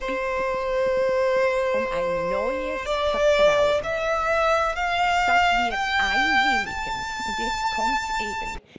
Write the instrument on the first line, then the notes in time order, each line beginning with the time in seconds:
violin
0.00 C5
2.85 D5
3.83 E5
4.75 F5
5.71 G5
6.65 A5